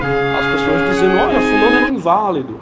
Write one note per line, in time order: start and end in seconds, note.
0.00 0.63 C#3
0.00 1.28 C#4
0.00 1.90 G#4
0.00 0.95 F5
0.63 1.26 C#4
0.96 1.27 F#5
1.29 1.90 C4
1.29 1.90 D#4
1.29 1.90 G#5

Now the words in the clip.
as pessoas dizendo, olha, fulano era um inválido.